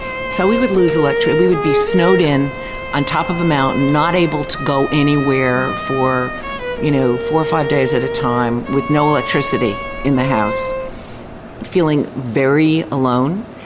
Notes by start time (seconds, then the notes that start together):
0.00 C5
0.77 A#4
1.52 G#4
1.87 A#4
2.28 C5
4.53 D#5
6.42 C#5
6.59 B4
6.77 A#4
8.65 C#5
10.14 C5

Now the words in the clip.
So we would lose electricity. We would be snowed in on top of a mountain, not able to go anywhere for, you know, four or five days at a time with no electricity in the house feeling very alone.